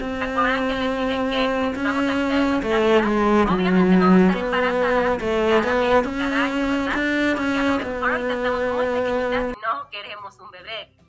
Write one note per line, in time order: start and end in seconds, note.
0.00 1.74 C4
1.75 2.62 C#4
2.62 3.04 A3
3.04 3.47 G#3
3.49 4.33 F#3
4.33 5.20 B3
5.20 5.63 A3
5.63 6.04 B3
6.04 6.91 C#4
6.93 7.36 D4
7.36 7.80 C#4
7.82 9.54 B3